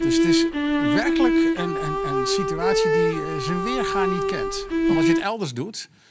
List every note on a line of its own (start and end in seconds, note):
0.00 0.51 E4
0.53 1.04 D4
1.04 1.56 E4
1.57 2.60 G4
2.60 3.12 A4
3.12 4.69 G4
4.70 5.22 E4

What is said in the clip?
Dus het is werkelijk een, een, een situatie die uh, zijn weergaan niet kent. Want als je het elders doet,